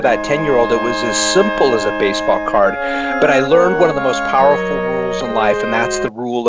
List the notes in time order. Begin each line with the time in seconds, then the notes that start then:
0.00 G#3 D#4 C5 G#5
2.62 C#4 G#4 F5
3.08 C4
3.49 A#3 C#5 F#5
3.93 G#3 F5
4.35 F#3 A#4 D#5
5.22 G#3 G#4 C5
5.68 F#4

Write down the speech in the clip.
that 10 year old it was as simple as a baseball card but i learned one of the most powerful rules in life and that's the rule